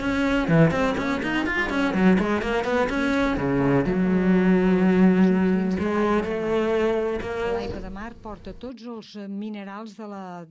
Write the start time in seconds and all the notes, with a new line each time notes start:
0.00 C#4
0.48 E3
0.71 C4
0.97 C#4
1.22 D#4
1.46 F4
1.70 C#4
1.94 F#3
2.18 G#3
2.41 A#3
2.64 B3
2.89 C#4
3.37 C#3
3.85 F#3
5.79 G#3
6.23 A3
7.21 A#3